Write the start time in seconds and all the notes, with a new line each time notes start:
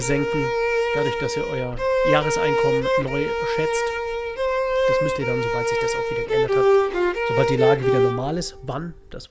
0.00 A#4
1.77 C5
2.21 A#4
2.82 C5
3.07 A#4
4.36 C5
5.19 A#4
6.28 A4
6.47 G4
6.93 F4
7.14 A#4
7.57 A4
7.82 G4